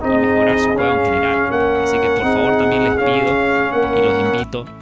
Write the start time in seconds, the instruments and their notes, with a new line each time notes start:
0.00 tuba C4, trombone D#4, horn G#4, trumpet D#5
0.73 tuba C#4, trombone C#4, trumpet F5
1.50 tuba A#3, horn A#4, trumpet F#5
2.22 tuba C4, trombone D#4, horn G#4
2.96 trombone C#4, tuba C#4, trumpet F5
3.71 tuba A#3, horn A#4, trumpet F#5